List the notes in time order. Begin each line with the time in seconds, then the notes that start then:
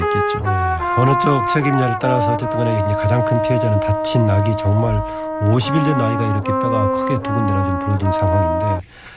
0.00 G#4
0.45 F#4
0.80 F4
1.61 F#4
2.01 D4
2.40 D#4
5.63 C#4
6.42 C4
7.20 C#4
8.01 D#4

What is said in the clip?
있겠죠. 네. 어느 쪽 책임냐를 떠나서 어쨌든 간에 이제 가장 큰 피해자는 다친 아기 정말 50일 된 아이가 이렇게 뼈가 크게 두 군데나 좀 부러진 상황인데